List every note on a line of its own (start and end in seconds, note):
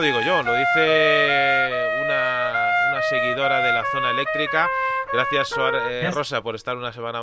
0.00 0.42 G#5
0.44 0.86 F5
0.86 1.27 D#5
1.27 1.69 F5
1.70 2.53 D#5
2.53 2.95 F5
2.95 3.37 D#5
3.41 3.81 F5
3.81 4.24 C#5
4.25 4.46 D#5
4.46 4.63 C#5
4.63 5.05 C5
5.07 5.49 C#5
5.52 5.94 A#4